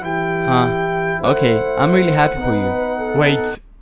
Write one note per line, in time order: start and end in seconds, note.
0.00 1.19 E3
0.00 2.35 E4
0.00 1.19 G4
0.00 1.21 G5
1.19 2.35 A3
1.19 2.37 C5
1.19 3.55 F#5
2.35 3.53 B3
2.35 3.55 D#4
2.35 2.97 B4
2.97 3.55 A4